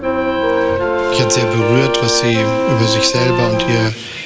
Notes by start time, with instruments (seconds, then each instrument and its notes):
0.00 bassoon C4, clarinet E4, saxophone C5, oboe G5
0.41 bassoon A#3
0.77 bassoon A3, clarinet F4, oboe F5
1.16 oboe G5
1.56 bassoon A#3, saxophone D5
2.31 bassoon C4, clarinet E4, saxophone C5
3.12 bassoon F3, clarinet F4, oboe A5
3.51 clarinet E4, oboe G5